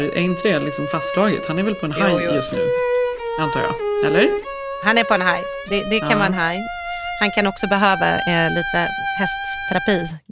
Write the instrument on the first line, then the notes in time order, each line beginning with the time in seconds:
violin
0.00 C#5
1.90 D#5
2.53 B4
3.18 A#4
3.79 G#4
4.43 C#5
5.67 D#5
6.32 F5
7.58 G5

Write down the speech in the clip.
Är inte det liksom fastslaget? Han är väl på en Jo, high jo. just nu? Antar jag. Eller? Han är på en high. Det, det kan Ja. vara en high. Han kan också behöva eh, lite hästterapi,